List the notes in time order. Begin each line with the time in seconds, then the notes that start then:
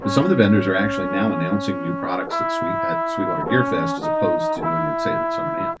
0.02 C#4
2.30 E4
3.47 C#4
4.01 D#4
4.62 E4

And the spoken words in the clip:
But some of the vendors are actually now announcing new products at Sweet at Sweetwater Gear Fest as opposed to doing it say at Summer NAMM.